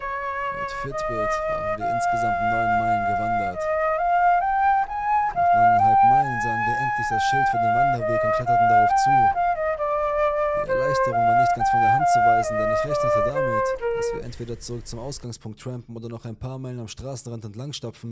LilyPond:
\new Staff \with { instrumentName = "flute" } { \time 4/4 \tempo 4 = 135 cis''2 dis''2 | f''1 | dis''4 f''4 g''4 gis''4 | f''4 g''4 gis''2 |
g''4 f''4 dis''4 f''4 | g''4 f''8 dis''8 d''2 | c''4 f''4 g''4 f''4 | dis''4 d''4 c''4 ais'4 | }